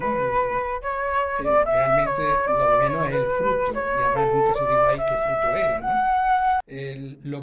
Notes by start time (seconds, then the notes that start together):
0.00 B4
0.82 C#5
1.44 D5
1.65 E5
2.06 C#5
2.47 D5
2.89 C#5
3.11 B4
3.74 C#5
4.15 A4
4.54 D5
4.97 E5
5.80 F#5